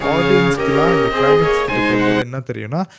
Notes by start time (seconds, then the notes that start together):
0.00 C#3 G#4 C#5 F5
0.55 C#4 G4 A#4 D#5
1.11 C4 G#4
1.39 A#3 C#5
1.67 G#3 D#4 C5 G#5
1.98 F#5